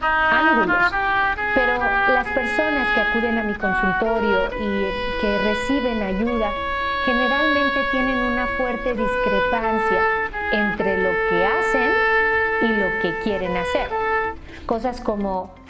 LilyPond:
\new Staff \with { instrumentName = "oboe" } { \time 4/4 \tempo 4 = 134 dis'4. f'8 g'4 gis'4 | g'4 gis'2. | fis'4 ais'4 b'2~ | b'2 cis''2~ |
cis''1 | b'4. a'4. gis'4 | a'1~ | a'2 b'4 a'4 | }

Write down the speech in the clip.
ángulos. Pero las personas que acuden a mi consultorio y que reciben ayuda generalmente tienen una fuerte discrepancia entre lo que hacen y lo que quieren hacer. Cosas como